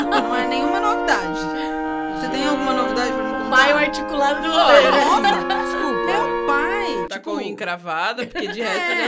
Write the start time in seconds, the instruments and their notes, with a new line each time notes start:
0.00 bassoon D4, clarinet F4, oboe A#4, flute F5
1.19 clarinet D#4, bassoon D#4, flute G5
2.38 bassoon C4, oboe C5
3.54 bassoon G#3, flute G#5
4.71 bassoon C#4, clarinet F4, oboe C#5
5.33 bassoon C4
5.89 bassoon A#3, flute A#5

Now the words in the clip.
Não é nenhuma novidade. Você tem alguma novidade pra me O contar? pai é o articulado do rolê, nossa, desculpa. Meu pai, tá tipo, com encravada, porque de resto eu É.